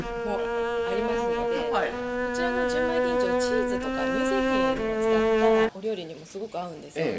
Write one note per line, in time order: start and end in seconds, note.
0.00 1.90 A#3
1.90 3.81 B3
3.81 4.76 C4
4.76 5.69 A3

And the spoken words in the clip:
もうありますので、 はい。こちらの純米吟醸チーズとか乳製品を使ったお料理にもすごく合うんですよ、ええ。